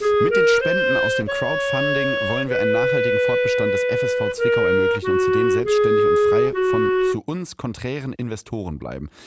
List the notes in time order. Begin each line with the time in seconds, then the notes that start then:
0.01 G#4
0.30 A#4
0.61 C5
1.26 C#5
2.48 B4
4.37 A#4
5.02 F#4
5.62 G#4
6.52 F#4